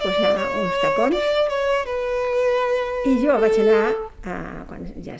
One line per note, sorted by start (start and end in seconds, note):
0.00 0.36 D5
0.36 1.10 C#5
1.12 1.48 D5
1.48 1.85 C#5
1.85 3.33 B4
3.34 4.08 A4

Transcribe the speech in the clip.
posar uns tacons i jo vaig anar eh, quan ja